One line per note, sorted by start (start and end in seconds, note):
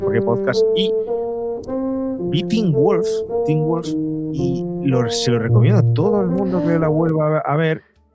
0.00 0.53 G3
0.53 1.06 A3
1.06 1.61 A#3
1.67 2.18 C4
2.18 2.72 F3
2.72 3.27 A3
3.29 3.83 A#3
3.83 4.37 D#3
4.38 4.90 F3
4.90 5.45 A#3
5.47 6.00 A#2
6.00 6.27 A#3
6.28 6.54 C4
6.54 6.81 D4
6.82 7.09 A#3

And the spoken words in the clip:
Porque podcast. Y vi Teen Wolf, Teen Wolf, y se lo recomiendo a todo el mundo que la vuelva a ver